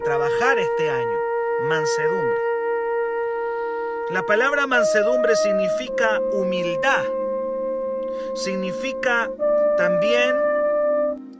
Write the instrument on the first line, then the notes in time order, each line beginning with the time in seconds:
horn
0.00 A#4
4.71 D#5
5.86 C5
9.39 D5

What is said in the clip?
trabajar este año. Mansedumbre. La palabra mansedumbre significa humildad. Significa también